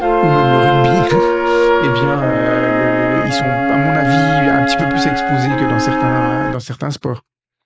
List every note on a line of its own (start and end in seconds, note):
0.00 1.08 A3
0.00 2.17 F4
0.00 1.08 C5
0.00 1.10 F5
1.08 2.17 A#3
1.08 2.17 A#4
1.08 2.19 C#5
2.17 3.27 C4
2.17 3.26 D#4
2.17 6.55 G#4
2.17 3.28 D#5
3.27 5.45 C#4
3.27 5.46 C#4
3.27 4.91 F5
4.91 5.45 F#5
5.45 6.55 C4
5.45 6.55 D#4
5.45 6.54 G#5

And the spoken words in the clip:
ou même le rugby eh bien euh, le- le- ils sont à mon avis un petit peu plus exposés que dans certains dans certains sports